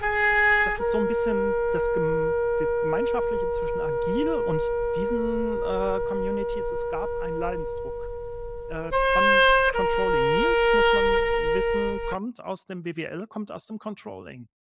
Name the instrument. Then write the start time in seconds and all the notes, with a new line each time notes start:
oboe
0.00 G#4
0.79 A#4
8.91 C5
9.74 A#4